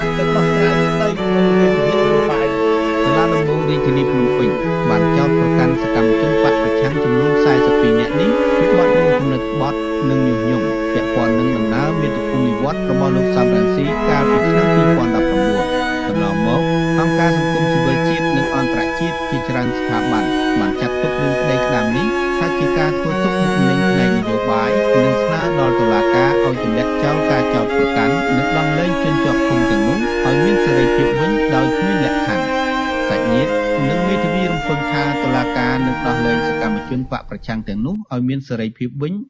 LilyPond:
<<
  \new Staff \with { instrumentName = "violin" } { \time 4/4 \tempo 4 = 52 e''4 d''4 cis''4 b'4~ | b'4 cis''4 a'4 b'4 | cis''2. dis''4 | e''4 fis''4 gis''2~ |
gis''4 fis''4 gis''2 | fis''4 dis''4 cis''4 dis''4 | f''4 gis''2 g''4~ | g''4 f''2 g''4 | }
  \new Staff \with { instrumentName = "violin" } { \time 4/4 gis'4 a'2. | gis'4 a'4 fis'4 gis'4 | a'1 | gis'4 b'2.~ |
b'2 dis''4 cis''4~ | cis''4 c''4 ais'4 gis'4~ | gis'4 cis''4 ais'2 | c''2 ais'2 | }
  \new Staff \with { instrumentName = "viola" } { \time 4/4 b4 fis'4 e'4 fis'4 | e'2 d'2 | e'2. fis'4 | b8 e'4 dis'8 e'2~ |
e'4 fis'2 f'4 | ais'4 gis'4 f'4 dis'4 | cis'8 dis'8 e'4 f'4 dis'4~ | dis'2 d'4 ais4 | }
  \new Staff \with { instrumentName = "cello" } { \time 4/4 e4 fis8 gis8 a4 d4 | e4 a4 d'4 cis'8 b8 | a2 gis4 fis4 | gis8 e8 b4 e2 |
e'4 dis'4 b4 cis'4 | fis4 gis4 ais4 c'4 | cis'2 d'4 dis'8 d'8 | c'8 ais8 gis4 ais4 dis4 | }
>>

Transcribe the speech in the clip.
ទៅដោះស្រាយក្តីក្នុងរឿងវិវាទនយោបាយនោះសាលាដំបងរាជធានីភ្នំពេញបានចោទប្រកាន់សកម្មជនបកប្រឆាំងចំនួន 42នាក់នេះពីបទរួមគំនិតក្បត់និងញុះញង់ពាក់ព័ន្ធនឹងដំណើរមាតុភូមិនិវត្តរបស់លោកសំរងស៊ីកាលពីឆ្នាំ 2019កន្លងមក អង្គការសង្គមស៊ីវិលជាតិនិងអន្តរជាតិជាច្រើនស្ថាប័នបានចាត់ទុករឿងក្តីក្តាមនេះថាជាការធ្វើទុកបុកម្នេញផ្នែកនយោបាយនិងស្នើដល់តុលាការឲ្យទម្លាក់ចោលការចោទប្រកាន់និងដោះលែងជនជាប់ឃុំទាំងនោះឲ្យមានសេរីភាពវិញដោយគ្មានលក្ខខណ្ឌសាច់ញាតិនិងមេធាវីរំពឹងថាតុលាការនឹងដោះលែងសកម្មជនបកប្រឆាំងទាំងនោះឲ្យមានសេរីភាពវិញ